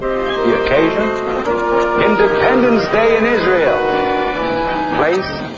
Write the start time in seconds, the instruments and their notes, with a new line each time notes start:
0.00 bassoon C4, clarinet G4, oboe C5, flute D#5
0.35 bassoon A#3
0.72 bassoon A3, clarinet F#4
1.44 bassoon A#3, clarinet F4, oboe A#4, flute D5
2.15 bassoon D#3, clarinet G4, flute D#5
2.88 bassoon G#3, clarinet G#4, oboe B4
3.60 bassoon D#3, clarinet F#4, flute F#5
4.32 bassoon E3, clarinet E4, flute G#5
4.69 clarinet D#4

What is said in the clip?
The occasion? Independence Day in Israel. Place,